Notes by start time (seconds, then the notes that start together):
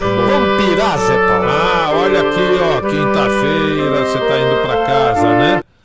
0.00 G3 G4 B4 D5
0.93 F#3 A4
1.41 B4
1.85 D3 G4 C5
2.32 F#4
2.80 G3 G4 B4
3.74 C4 C5 D#5
4.19 A#3
4.66 A3 A4 F5
5.14 D4 F4 A4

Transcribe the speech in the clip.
Boa. Vamos pirar, Zé Paulo. Ah, olha aqui, ó, quinta-feira você tá indo pra casa, né?